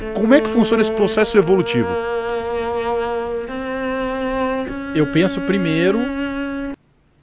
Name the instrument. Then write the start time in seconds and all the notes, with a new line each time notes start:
cello
0.00 A3
1.16 A#3
3.48 C4
4.68 C#4